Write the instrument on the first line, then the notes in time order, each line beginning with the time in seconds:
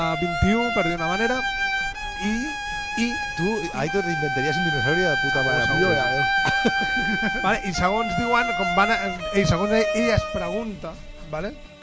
violin
0.00 F5
0.97 G5
1.94 G#5
3.85 G5
7.73 F5
9.19 D#5